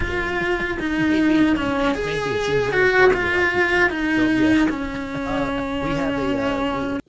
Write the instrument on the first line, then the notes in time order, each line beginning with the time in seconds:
cello
0.00 F4
0.79 D#4
1.56 C#4
1.94 G#4
2.72 F#4
3.13 F4
3.90 D#4
4.69 C#4